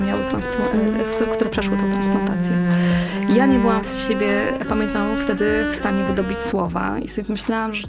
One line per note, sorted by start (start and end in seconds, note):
0.00 0.38 C4
0.39 0.74 B3
0.74 1.51 A3
1.54 2.30 G3
2.30 3.07 F3
3.10 3.84 G3
3.84 4.60 C4
4.64 5.37 C#4
5.37 5.76 D4
5.79 6.17 C4
6.19 6.52 A#3